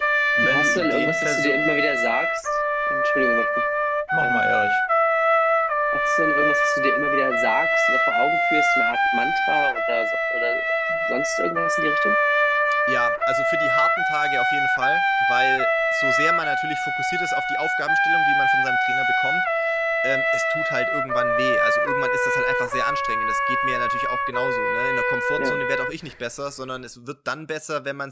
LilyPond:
\new Staff \with { instrumentName = "trumpet" } { \time 4/4 \tempo 4 = 74 d''4 e''2 d''4~ | d''4 fis''4 e''4 d''4~ | d''4 e''4 f''4 g''4 | e''2~ e''16 d''4.~ d''16~ |
d''16 e''4 fis''4 g''4 e''8.~ | e''16 fis''4.~ fis''16 g''4 fis''4 | e''2 d''4 b'4 | cis''2 b'2 | }